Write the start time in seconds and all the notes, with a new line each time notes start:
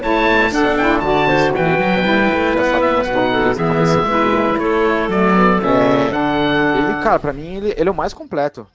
0.00 A3 E4 C#5 A5
0.51 D4 A4 F#5
0.76 E4 G5
0.99 D3 F#4 D5 A5
1.27 C5
1.54 E3 B4 G5
1.78 F#3
2.01 G3 E4
2.33 A3
2.57 B3 F#5
2.81 E5
3.03 B2 F#5
3.10 D#4
3.31 A4
3.55 E3 B3 G#4 E5
4.03 G#3 E4 B4
4.58 A3 A4 C#5
5.08 F#3 A3 D5
5.34 B3
5.60 C#3 C#4 E5
6.10 D3 D4 F#5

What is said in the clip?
em relação à, à, posição dele, então, né, a gente já sabe no nosso top 3 qual vai ser o número 1. É, ele, cara, para mim, ele, ele, é o mais completo.